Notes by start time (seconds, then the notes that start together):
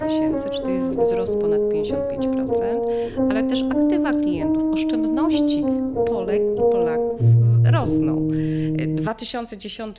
0.00 D#4
0.31 C#4
0.62 C4
0.97 A#3
1.26 G#3
1.89 C#4
2.16 C4
2.48 A#3
3.16 C4
3.72 D4
4.39 D#4
5.32 D4
5.62 C4
5.95 A#3
6.26 G#3
6.57 A#3
7.19 A#2
7.83 D#3